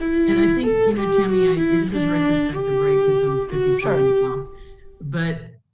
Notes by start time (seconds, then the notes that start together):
0.00 E4
0.63 A4
0.97 G4
1.29 F#4
1.56 E4
1.93 D4
2.53 G4
3.50 F#4
3.80 G4